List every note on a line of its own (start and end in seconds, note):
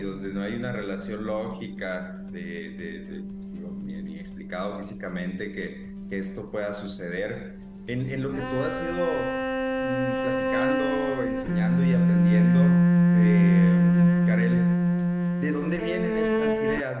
0.00 8.39 G3
8.39 11.44 C4
11.47 15.78 F3
15.78 16.80 A3